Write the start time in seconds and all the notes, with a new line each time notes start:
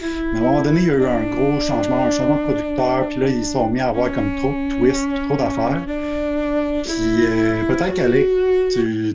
0.00 E4
0.97 D4
3.92 C#4
5.87 D4
6.88 E4
7.87 F#4